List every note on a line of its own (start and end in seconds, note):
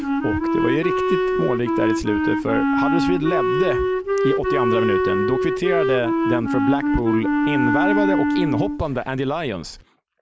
0.00 0.20 C#4
0.20 0.39 D#4
0.39 0.79 E4
0.79 1.59 F#4
1.62 2.01 E4
2.01 2.41 D#4
2.42 3.21 C#4
3.21 4.01 F#4
4.04 4.40 G4
4.40 5.60 F#4
5.61 6.01 G4
6.01 6.41 E4
6.41 6.79 C#4
6.79 6.99 D4
7.02 7.21 E4
7.21 8.81 D4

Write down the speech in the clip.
Och det var ju riktigt målrikt där i slutet, för Huddersfield ledde i 82 minuten. Då kvitterade den för Blackpool invärvade och inhoppande Andy Lyons.